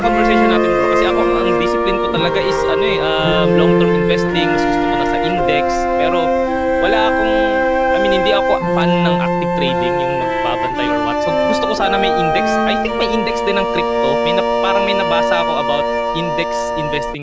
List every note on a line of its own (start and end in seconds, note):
0.00 1.08 A3
0.00 2.14 F4
0.00 1.61 C5
0.00 0.52 F5
0.52 1.06 D#5
1.07 2.15 A#3
1.07 2.14 D5
1.62 3.23 A#4
2.15 3.22 D#3
2.15 3.24 G4
2.15 4.33 C5
3.23 4.31 F3
3.23 6.45 F4
3.23 4.29 A4
4.29 5.38 D4
4.29 5.36 A#4
4.29 6.44 F5
5.36 8.60 C4
5.36 10.72 C5
6.44 8.57 E4
6.44 8.58 G5
8.57 9.67 F3
8.57 17.15 F4
8.57 11.78 A5
9.67 10.18 F4
10.18 10.71 E4
10.72 11.24 D4
10.72 11.79 D5
11.24 11.77 C4
11.78 12.35 A#3
11.78 12.86 D#5
11.78 12.85 G5
12.35 12.87 A3
12.86 17.15 A#3
12.86 17.15 D5
12.86 17.15 A#5